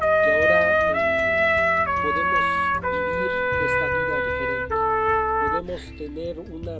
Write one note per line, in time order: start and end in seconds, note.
0.00 0.93 D#5
0.93 1.86 E5
1.86 2.80 C#5
2.83 4.70 B4
4.70 5.63 A4